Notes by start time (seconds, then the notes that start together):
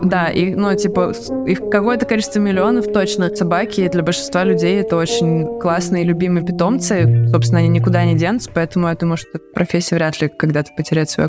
0.00 F3
0.32 F#3
0.62 G#3
0.93 A#3
1.28 C4
1.60 G#3
1.87 C#4
2.53 G#3
3.79 C#4
4.41 A3
5.07 A#3
5.68 F3
6.98 A#2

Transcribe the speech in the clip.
Да, их, ну, типа, их какое-то количество миллионов точно. Собаки для большинства людей это очень классные и любимые питомцы. Собственно, они никуда не денутся, поэтому я думаю, что профессия вряд ли когда-то потеряет свою